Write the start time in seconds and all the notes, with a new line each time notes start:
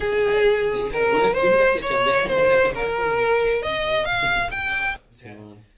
0.00 G#4
0.92 A#4
1.33 C5
1.82 C#5
2.27 C5
2.74 A#4
3.62 D#5
4.05 F5
4.51 G5